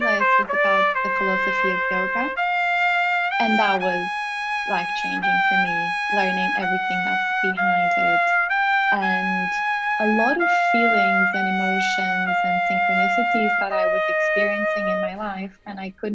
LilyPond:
\new Staff \with { instrumentName = "trumpet" } { \time 4/4 \tempo 4 = 127 d''8 c''8 d''4 c''2~ | c''4 f''2 g''4 | gis''2. g''4 | gis''2 fis''2 |
f''2 g''4 gis''4~ | gis''2 f''2 | fis''2 f''2~ | f''4 dis''2. | }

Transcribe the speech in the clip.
less was about the philosophy of yoga. And that was life changing for me, learning everything that's behind it and a lot of feelings and emotions and synchronicities that I was experiencing in my life, and I could